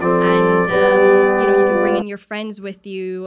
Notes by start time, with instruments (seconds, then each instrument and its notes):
0.00 tuba F3, trombone C4, horn A4, trumpet D5
0.68 tuba G3, trombone B3, horn G4
1.69 horn F4